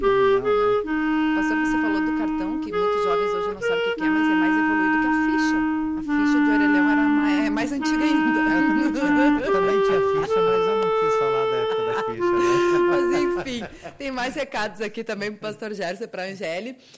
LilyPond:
\new Staff \with { instrumentName = "clarinet" } { \time 4/4 \tempo 4 = 143 g'4 gis'4 dis'2~ | dis'2~ dis'8 gis'4.~ | gis'8 ais'4 dis'2~ dis'8~ | dis'2~ dis'8 d'4.~ |
d'2~ d'8 dis'4.~ | dis'4. d'4 g'4.~ | g'8 a'2.~ a'8~ | a'4 f'2. | }